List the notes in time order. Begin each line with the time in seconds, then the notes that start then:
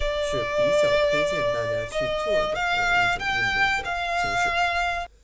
0.00 D5
1.91 D#5
2.55 F5
3.19 G5
3.84 F5